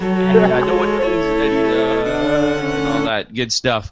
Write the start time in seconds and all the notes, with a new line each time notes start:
0.00 F#3 F#4 A4 C#5
0.50 G#3
1.03 A3 E4
2.04 D3 D4 F#5
2.59 C#4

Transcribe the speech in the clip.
and uh, no one knows that he uh, and all that good stuff.